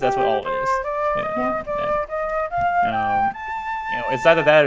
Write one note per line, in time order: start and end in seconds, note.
0.01 0.42 G4
0.44 0.83 C5
0.83 1.22 D5
1.22 1.63 D#5
1.66 2.07 D5
2.08 2.49 D#5
2.50 2.91 F5
2.91 3.33 G5
3.33 4.53 A5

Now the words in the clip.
that's what all it is. Yeah. Yeah. And, um, you know, it's either that